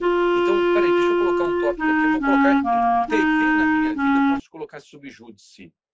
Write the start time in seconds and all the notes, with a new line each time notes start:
0.00 F4
1.77 D#4
2.19 C#4
2.62 A#3
3.08 D#4
3.94 C#4